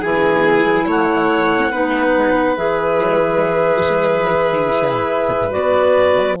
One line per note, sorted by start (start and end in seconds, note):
0.00 0.86 E3
0.00 1.71 E4
0.00 0.85 G#4
0.00 0.86 G#5
0.86 1.71 A3
0.86 1.71 C#5
0.86 2.56 F#5
1.71 2.57 B3
1.71 2.56 D#4
1.71 6.36 B4
2.56 4.64 E3
2.56 5.50 G#4
2.56 5.52 E5
4.64 5.49 E4
5.50 6.36 B3
5.50 6.34 F#4
5.50 6.36 D5